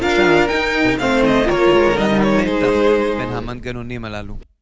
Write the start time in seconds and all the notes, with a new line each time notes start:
0.00 D4 F4 A#4 F5
0.48 D#4 G5
0.98 A3 C4 C5 F5
1.26 D#5
1.44 A#3 F4 A#4 C#5
1.72 G#3
1.97 G3 D#4 D#5
2.22 C#5
2.43 G#3 G#4 C5